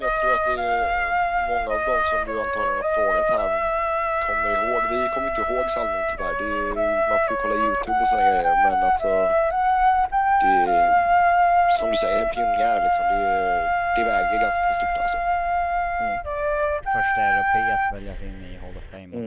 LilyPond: \new Staff \with { instrumentName = "flute" } { \time 4/4 \tempo 4 = 107 dis''4 f''2 dis''4 | cis''4 dis''4 e''2~ | e''2. cis''4 | e''4 cis''4 fis''4 g''8 fis''8 |
e''4 fis''4 g''4 f''4~ | f''4 e''4 f''2~ | f''1~ | f''4 d''4 g''2 | }